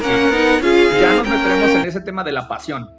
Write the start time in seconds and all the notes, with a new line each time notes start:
0.00 A#3 C#4 A#4 F#5
0.29 B3 D#4
0.59 C#4 F4 G#4 F5
0.91 C4 D#4
1.24 A#3 C#4 A#4 G5